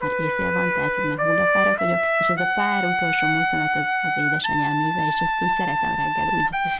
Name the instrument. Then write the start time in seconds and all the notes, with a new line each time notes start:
trumpet
0.00 B4
1.17 D5
1.77 E5
2.36 F#5
4.43 A5
6.52 G5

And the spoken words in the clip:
már éjfél van, tehát hogy már hullafáradt vagyok, és ez a pár utolsó mozzanat az, az édesanyám műve, és ezt úgy szeretem reggel úgy